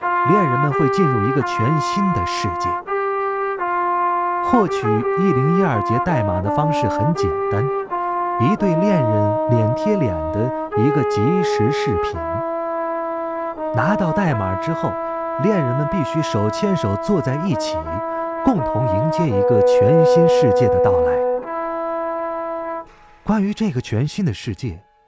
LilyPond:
\new Staff \with { instrumentName = "trombone" } { \time 4/4 \tempo 4 = 84 f'4 g'4 f'2 | g'4 f'4. g'16 gis'16 g'4 | f'8 dis'8 d'4 g'4 f'4 | dis'2. gis'4~ |
gis'4 e'2 dis'4 | e'1~ | e'8 dis'8 e'4 dis'4 b4~ | b2 e'2 | }